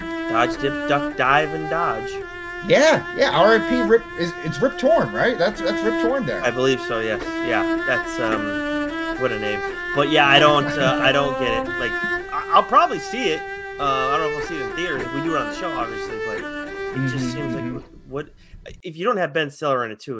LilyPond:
\new Staff \with { instrumentName = "cello" } { \time 4/4 \tempo 4 = 108 e'4 d'4 g'2 | f'2 e'4 f'4~ | f'2 e'4 f'4~ | f'4 e'4 f'8 e'8 d'4 |
e'8 g'4 f'8 e'4 d'4 | c'4 f'4 g'2~ | g'4 a'4 g'8 f'8 e'8 d'8 | e'8 g'8 a'8 d'8 g'8 f'8 e'4 | }